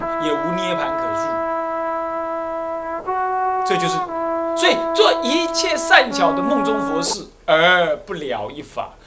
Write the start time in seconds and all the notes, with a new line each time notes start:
0.00 E4
3.06 F#4
4.07 E4
6.08 C#4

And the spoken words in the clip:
也无涅盘可入。这就是，所以做一切善巧的梦中佛事，而不了一法。